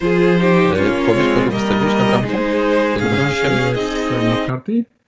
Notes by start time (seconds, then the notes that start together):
0.00 F3 F4 G#4 C5
0.38 D#4 G4
0.74 A#3 C#4 F4 C#5
1.12 G#3 C4
1.47 G3 A#3 A#4 D#5
2.22 G#3 D#4 G#4
2.29 C5
2.98 C#4 F5
3.74 C4 D#4 D#5